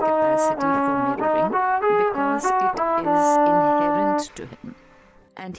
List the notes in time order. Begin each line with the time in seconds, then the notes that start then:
0.00 D#4
0.57 C#4
1.20 D#4
1.53 F#4
1.81 G#4
2.13 C#4
2.43 F#4
2.76 E4
3.03 D4